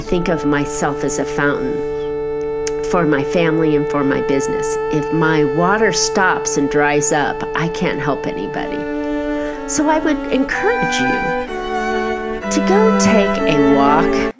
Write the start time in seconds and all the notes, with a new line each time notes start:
0.00 D3 D4 A4 F#5
8.60 D4
9.55 C#4
10.52 B3 B4 G5
11.46 A3 F#4 F#5
12.40 G3 B4 E5
13.37 A3 C#4 A4
13.83 G4